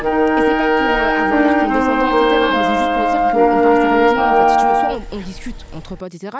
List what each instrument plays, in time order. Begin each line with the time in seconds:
0.00 bassoon D#3, oboe A#4, flute G5
0.07 clarinet D#4
0.85 bassoon D#4
1.29 bassoon D4
1.68 bassoon C4, oboe C5
2.10 bassoon A#3
2.49 bassoon G#3, flute F5
3.32 bassoon A#3, clarinet D4, oboe A#4
4.13 bassoon D#3, clarinet A#3, flute G5